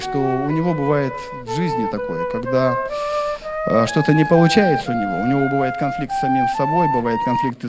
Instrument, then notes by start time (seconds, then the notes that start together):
flute
0.00 F#4
0.48 B4
1.46 A4
1.95 B4
2.44 C5
2.89 D5
3.41 D#5
3.86 G#5
4.34 G5
4.85 F5
6.08 G5
6.53 A5
7.04 A#5